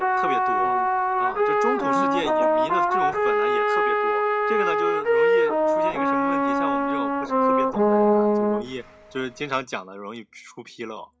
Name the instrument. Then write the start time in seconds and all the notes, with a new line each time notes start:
trombone
0.00 F#4
1.35 G#4
1.79 C#4
2.26 D#4
2.69 F4
2.90 F#4
3.13 G#4
5.05 A#4
5.49 D#4
5.95 C#4
7.28 C4
7.75 G#3